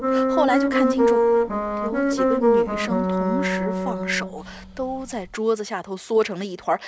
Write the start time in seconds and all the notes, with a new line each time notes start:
0.00 C4
0.46 C#4
0.70 C4
0.97 A#3
1.49 G#3
1.91 C#4
2.16 C4
2.40 A#3
2.66 G#3
2.88 F#3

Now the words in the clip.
后来就看清楚，有几个女生同时放手，都在桌子下头缩成了一团。